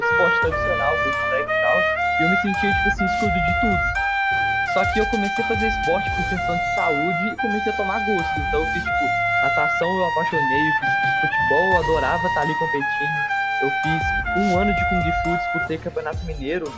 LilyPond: \new Staff \with { instrumentName = "trumpet" } { \time 4/4 \tempo 4 = 122 ais'4 d''2 dis''4 | f''4 g''4 f''2 | g''4. f''8 g''2~ | g''4 f''2 g''4~ |
g''2 f''2 | ais''4 a''4 g''4 a''4 | ais''2 gis''4 g''4~ | g''4 f''2. | }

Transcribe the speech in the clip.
esporte tradicional com os moleques e tal. E eu me sentia, tipo assim, excluído de tudo. Só que eu comecei a fazer esporte por questão de saúde e comecei a tomar gosto. Então eu fiz, tipo, natação eu apaixonei, eu fiz futebol, eu adorava estar ali competindo. Eu fiz um ano de Kung Fu, disputei Campeonato Mineiro,